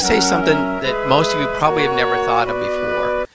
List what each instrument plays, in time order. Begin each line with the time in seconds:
0.00 bassoon F#3, clarinet C#4, oboe A#4, flute F#5
0.41 flute E5
0.82 bassoon G#3, clarinet G#4, oboe B4
1.62 bassoon A#3, clarinet F#4, oboe C#5, flute F#5
2.44 bassoon B3, oboe B4, flute D5